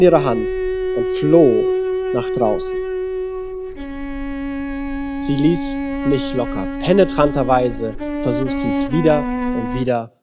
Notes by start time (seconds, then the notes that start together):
0.00 F#4
3.75 C#4
7.99 D4
8.45 C#4
8.90 B3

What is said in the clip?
ihrer Hand und floh nach draußen. Sie ließ nicht locker. Penetranterweise versucht sie es wieder und wieder